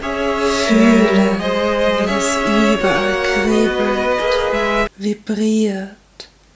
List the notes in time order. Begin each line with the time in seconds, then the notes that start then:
0.00 C#4 G#4 C#5 E5
0.65 G3 A#4
1.38 G#3 G#4 C5 D#5
2.06 C#4 C#5 E5
2.80 A#3 F#4 F#5
3.46 B3 B4 D#5
4.18 A#3 G#4
4.51 G#3 E5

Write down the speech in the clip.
Fühle, wie es überall kribbelt, vibriert